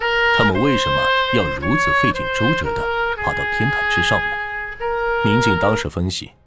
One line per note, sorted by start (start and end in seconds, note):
0.00 0.52 A#4
0.54 1.60 C5
1.61 2.14 C#5
2.14 2.64 C5
2.64 3.16 A#4
3.16 4.75 G#4
4.79 5.84 A#4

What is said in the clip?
他们为什么要如此费尽周折的？爬到天台之上呢？民警当时分析，